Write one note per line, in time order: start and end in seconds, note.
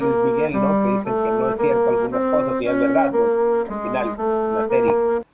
0.00 0.48 A#3
0.52 1.04 G3
1.04 1.56 A3
1.57 2.09 A#3
2.11 2.63 C4
2.64 3.12 C#4
3.12 3.64 A#3
3.69 4.16 G#3
4.16 4.68 A3
4.68 5.20 A#3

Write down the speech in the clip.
Luis Miguel, ¿no? Que dicen que no es cierto algunas cosas y es verdad, ¿no? al final es una serie,